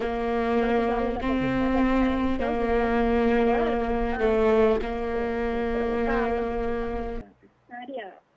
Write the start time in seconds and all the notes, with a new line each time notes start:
0.00 A#3
1.20 C4
2.39 A#3
4.19 A3
4.82 A#3